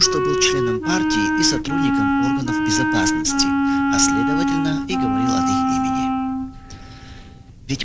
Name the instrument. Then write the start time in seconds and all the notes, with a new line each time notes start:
clarinet
0.00 F#4
0.79 D#4
1.65 C#4
2.43 D#4
3.24 C#4
4.88 C4